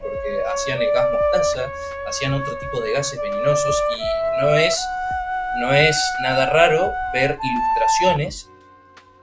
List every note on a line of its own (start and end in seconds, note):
0.00 0.75 C#5
0.75 1.55 D5
1.56 3.16 C#5
3.16 3.96 D5
3.97 4.75 E5
4.75 7.35 F#5
7.37 8.16 A5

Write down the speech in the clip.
porque hacían el gas mostaza, hacían otro tipo de gases venenosos y no es, no es nada raro ver ilustraciones